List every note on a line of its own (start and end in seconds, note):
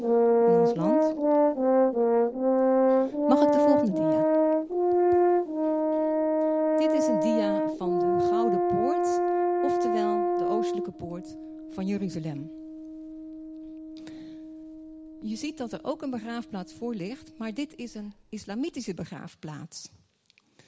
0.00 0.76 A#3
0.76 1.15 D#4
1.16 1.54 D4
1.54 1.92 C4
1.92 2.31 A#3
2.33 3.11 C4
3.12 3.88 D4
3.88 4.66 D#4
4.69 5.45 F4
5.45 7.79 D#4
7.81 10.92 F4
10.92 17.93 D#4